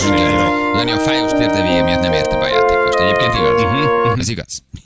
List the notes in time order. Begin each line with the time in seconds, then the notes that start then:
0.00 D4 F4 A#4 F5
0.85 D#4 G5
1.30 D4
1.68 C4 C5
2.09 A#3
2.50 A3 F4 F5
2.92 D#5
3.34 A#3 A#4 C#5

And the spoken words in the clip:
Nem érte. Jani a fájos térde vége miatt nem érte be a játékost. Egyébként igaz? Mhm, Ez igaz?